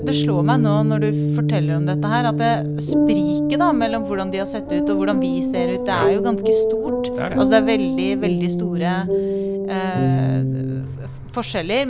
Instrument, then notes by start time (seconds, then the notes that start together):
tuba
0.00 D3
2.90 D4
3.79 C#4
4.68 D4
5.11 C4
5.53 B3
6.00 G3
6.42 A3
6.85 B3
7.33 C4
8.21 F3
9.06 G3
9.95 C3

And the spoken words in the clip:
det slår meg nå når du forteller om dette her, at det spriket da, mellom hvordan de har sett ut og hvordan vi ser ut, det Ja. er jo ganske stort. Det er det. Altså det er veldig, veldig store eh, forskjeller.